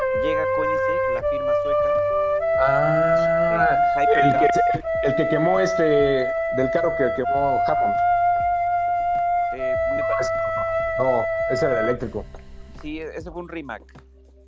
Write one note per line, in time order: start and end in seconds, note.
0.00 1.20 C5
1.20 2.39 D5
2.39 3.57 E5
3.57 4.77 F5
4.82 7.19 E5
7.19 9.57 F5
9.57 11.97 E5